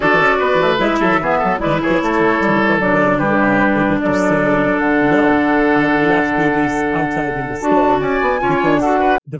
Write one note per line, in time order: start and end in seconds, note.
0.00 0.19 D4
0.00 0.78 F#4
0.00 0.38 A4
0.00 0.77 D5
0.19 0.39 C#4
0.38 0.60 B3
0.38 0.98 B4
0.61 0.79 A3
0.78 0.99 G#3
0.78 1.18 E4
0.78 1.58 E5
1.00 1.20 F#3
1.00 1.20 A4
1.20 1.40 E3
1.20 1.58 B3
1.20 1.38 G#4
1.38 1.59 F#3
1.38 1.58 A4
1.58 1.79 G#3
1.58 2.78 E4
1.58 1.81 B4
1.58 1.79 D5
1.81 2.01 E3
1.81 2.01 G#4
1.81 2.80 C#5
2.01 2.40 A3
2.01 3.18 A4
2.40 2.79 G3
2.79 3.19 F#3
2.79 7.60 D4
2.79 3.19 D5
3.18 4.00 G3
3.18 3.98 G4
3.18 3.99 B4
4.00 4.79 F#3
4.00 8.00 A4
4.00 4.79 D5
4.79 7.59 D3
4.79 7.59 F#5
7.60 8.00 D4
7.60 8.38 F#4
7.60 8.00 A5
8.00 8.20 C#4
8.00 8.40 D5
8.00 8.79 G#5
8.21 8.41 B3
8.38 8.61 C#4
8.38 8.79 F4
8.38 8.81 C#5
8.62 9.18 D4
8.79 9.18 F#4
8.79 8.99 A4
8.79 9.18 F#5
8.99 9.18 B4